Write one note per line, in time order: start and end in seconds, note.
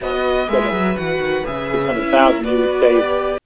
0.00 0.48 B3
0.00 0.46 F#4
0.00 2.19 B4
0.00 0.49 D#5
0.46 0.72 G#3
0.46 0.95 G#4
0.46 0.97 E5
0.72 0.96 F#3
0.96 1.18 E3
0.96 1.44 F#4
0.96 1.45 F#5
1.18 1.42 D#3
1.44 1.92 C#3
1.44 1.93 G#4
1.44 2.42 E5
1.92 2.41 C#4
1.92 2.43 E4
2.22 2.43 A#4
2.43 3.38 B3
2.43 2.92 F#4
2.43 3.38 B4
2.43 3.38 D5
2.92 3.38 G4